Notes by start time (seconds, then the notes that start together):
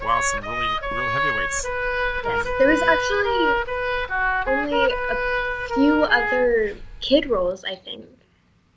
0.00 C#5
0.42 D#5
0.81 C#5
1.63 B4
2.23 A#4
2.45 B4
3.24 A#4
3.67 B4
4.09 F#4
4.45 G#4
4.71 A#4
4.89 B4
5.69 A#4
6.08 G#4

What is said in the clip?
Wow, some really real heavyweights. Yes. Um, There was actually only a few other kid roles, I think.